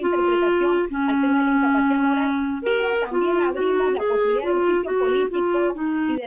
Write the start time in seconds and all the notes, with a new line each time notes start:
0.00 F4
0.89 C#4
2.62 A#4
3.11 F4
3.53 F#4
3.97 G#4
4.42 F4
4.84 F#4
5.29 F4
5.74 D#4